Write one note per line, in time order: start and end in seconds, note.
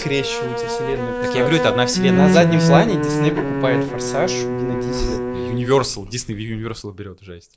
0.00 0.96 A#3
0.96 1.93 B3
1.94 2.39 F#3
2.39 2.86 E3
2.86 3.35 D3
3.41 3.87 C#3
3.87 5.80 B2